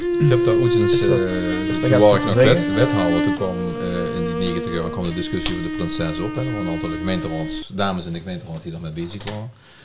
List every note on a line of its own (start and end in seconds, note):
0.00 1.27 F4
1.27 2.11 D#4
2.14 2.32 D4
2.32 2.53 C4
2.56 3.38 D4
3.38 5.07 A#3
5.10 7.62 D#4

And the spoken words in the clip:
Ik heb daar ooit eens, dat- eh, nog zeggen? wet, wethouder, toen kwam eh, in die 90 jaar kwam de discussie over de prinses op. Hè. Er waren een aantal gemeenteraads, dames in de gemeenteraad die daarmee bezig waren.